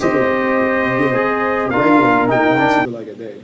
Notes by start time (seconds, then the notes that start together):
0.00 C4 G4 C5 D#5
1.14 G#4
1.69 D4 F4 A#4 F5
2.28 D#4 G5
2.57 D4